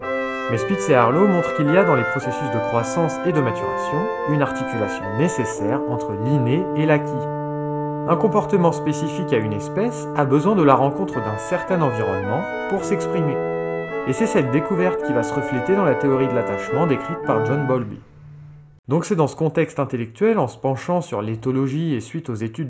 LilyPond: <<
  \new Staff \with { instrumentName = "trumpet" } { \time 4/4 \tempo 4 = 108 e''4 d''4 e''4 f''4 | g''2 a''2 | g''4 a''4 fis''2~ | fis''1~ |
fis''1 | a''4 gis''4 fis''4 e''4~ | e''2. fis''4~ | fis''4 e''2 fis''4 | }
  \new Staff \with { instrumentName = "horn" } { \time 4/4 c''4~ c''16 b'8. c''2 | d''4 c''2.~ | c''8 ais'8 a'2.~ | a'1~ |
a'1~ | a'4 b'4. a'8 gis'4~ | gis'4 a'2. | b'2 a'2 | }
  \new Staff \with { instrumentName = "trombone" } { \time 4/4 g'2. a'4 | d'4 e'4 f'2 | e'2 d'2~ | d'1~ |
d'1 | e'2 dis'4 b4~ | b4 cis'8 d'8 e'8 cis'8 d'4~ | d'2 cis'4 a4 | }
  \new Staff \with { instrumentName = "tuba" } { \time 4/4 c'4 g4 c'8 b8 a4 | b4 c'4 f8 g8 a8 ais8 | c'4 cis'4 d'2 | d1~ |
d2. d'4 | cis'4 b8 a8 b4 e4~ | e4 a8 b8 cis'8 a8 d'8 cis'8 | b8 a8 g4 a4 d4 | }
>>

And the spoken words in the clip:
Mais Spitz et Harlow montrent qu'il y a dans les processus de croissance et de maturation une articulation nécessaire entre l'inné et l'acquis. Un comportement spécifique à une espèce a besoin de la rencontre d'un certain environnement pour s'exprimer. Et c'est cette découverte qui va se refléter dans la théorie de l'attachement décrite par John Bowlby. Donc c'est dans ce contexte intellectuel, en se penchant sur l'éthologie et suite aux études